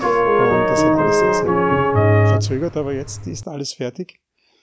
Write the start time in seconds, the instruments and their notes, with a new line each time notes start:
0.00 tuba A#3, trombone F4, horn A#4, trumpet C#5
0.25 tuba G#3
0.49 tuba F#3, trombone D#4
0.74 tuba D#3
0.97 tuba G#3, horn G#4, trumpet C5
1.19 tuba F#3
1.45 tuba F3, trombone C#4, trumpet C#5
1.70 tuba C#3
1.94 tuba G#2, trumpet D#5